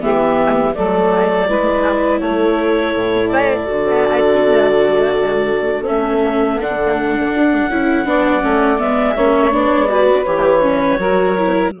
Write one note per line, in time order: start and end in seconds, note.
0.00 0.73 E3
0.00 0.73 B3
0.00 0.74 G4
0.00 0.74 E5
0.74 1.49 F#3
0.74 1.48 A3
0.74 1.47 A4
0.74 2.19 D5
1.47 2.20 G#3
1.47 3.65 E4
1.47 2.20 B4
2.19 2.93 A3
2.19 8.05 A4
2.19 3.27 C#5
2.94 3.67 A2
3.27 5.83 D5
3.65 5.88 D3
3.65 5.85 F#4
5.85 6.59 A3
5.85 6.59 C#4
5.85 6.60 E5
6.59 7.33 D3
6.59 7.70 D4
6.59 8.78 F#5
7.33 7.70 D4
7.70 8.04 C#4
7.70 8.05 E4
8.04 8.41 B3
8.04 8.40 D4
8.04 9.15 D5
8.40 8.79 A3
8.40 8.77 C#4
8.78 9.16 G#3
8.78 9.15 B3
8.78 9.52 E5
9.15 9.52 A#3
9.15 9.51 C#4
9.15 9.88 C#5
9.51 10.25 B3
9.51 9.88 D4
9.51 10.24 D5
9.88 10.25 F#4
9.88 10.98 B4
10.24 10.98 E3
10.24 10.61 G4
10.24 11.70 C#5
10.61 10.98 C#4
10.98 11.71 F#3
10.98 11.37 F#4
10.98 11.71 A#4
11.38 11.71 E4